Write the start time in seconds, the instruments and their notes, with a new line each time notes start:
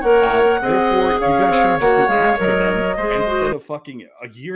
0.00 bassoon A#3, clarinet A#4, oboe C#5, flute F#5
0.61 bassoon C4, clarinet G#4, oboe D#5
1.19 bassoon C#4, oboe C#5, flute F5
1.49 bassoon C4
1.79 bassoon A#3, clarinet F#4, flute F#5
2.07 bassoon G#3, clarinet G#4, flute F5
2.36 bassoon F#3, clarinet A#4, flute D#5
2.96 bassoon G#3, clarinet G#4, oboe C5
3.27 clarinet F#4